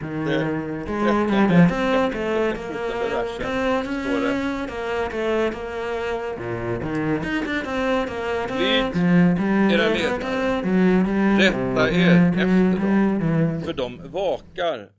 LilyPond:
\new Staff \with { instrumentName = "cello" } { \time 4/4 \tempo 4 = 141 dis2 gis4 g8 f8 | c'4 a4 ais2 | c'4 cis'2 ais4 | a4 ais2 ais,4 |
dis4 dis'8 d'8 c'4 ais4 | c'4 f4 g4 a8 b8 | c'4 fis4 g4 c4 | f4 fis4 g4 e4 | }